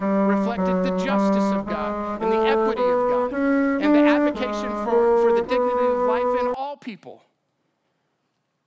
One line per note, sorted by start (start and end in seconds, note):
0.00 0.52 G3
0.57 1.08 F#3
1.08 1.62 G3
1.66 2.19 G#3
2.19 2.73 A3
2.75 3.29 B3
3.30 3.81 C#4
3.81 4.34 D4
4.34 4.88 G#3
4.88 5.43 A#3
5.47 6.54 B3